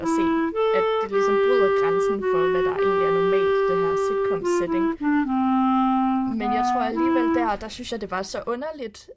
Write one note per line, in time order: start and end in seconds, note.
0.00 0.52 E4
0.52 1.07 A4
1.10 2.18 G4
2.18 2.74 F#4
2.74 4.41 G4
4.41 4.65 F4
4.65 4.93 E4
5.00 5.24 D4
5.24 6.35 C4
6.37 6.92 B3
6.92 7.47 E4